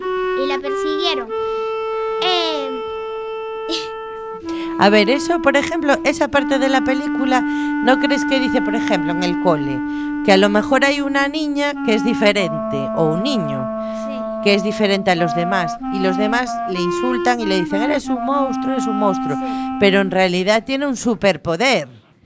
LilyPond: \new Staff \with { instrumentName = "clarinet" } { \time 4/4 \tempo 4 = 95 fis'4 g'4 a'2~ | a'2. e'4~ | e'2 d'2~ | d'1~ |
d'2~ d'8 cis'4 a8~ | a1 | ais4 c'4 ais8 f'4 dis'8 | d'8 c'16 ais16 c'2. | }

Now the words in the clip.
Y la persiguieron. Eh, A ver, eso, por ejemplo, esa parte de la película, ¿no crees que dice, por ejemplo, en el cole, que a lo mejor hay una niña que es diferente, o un niño sí. que es diferente a los demás, y los demás le insultan y le dicen, eres un monstruo, eres un monstruo, Sí. pero en realidad tiene un superpoder.